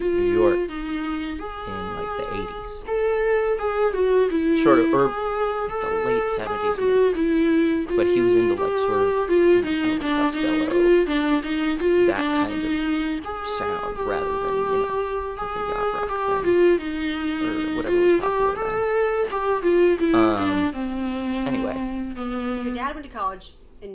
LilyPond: \new Staff \with { instrumentName = "viola" } { \time 4/4 \tempo 4 = 84 f'4 dis'4 gis'2 | a'4 gis'8 fis'8 e'4 gis'4 | a'4 gis'8 fis'8 e'4 f'4 | g'4 f'8 dis'8 d'8 dis'8 f'8 d'8 |
dis'8 f'8 d'8 dis'4 gis'4 g'8~ | g'4. gis'4 g'8 f'8 dis'8~ | dis'4 f'8 g'8 a'4 g'8 f'8 | e'8 d'8 c'2 b4 | }